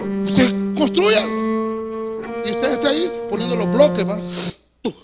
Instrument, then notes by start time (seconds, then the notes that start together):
double bass
0.00 G3
1.11 A3
2.25 A#3
3.36 F3